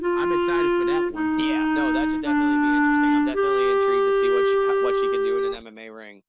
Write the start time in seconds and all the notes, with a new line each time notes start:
0.00 F4
1.12 D#4
2.22 D4
3.33 G4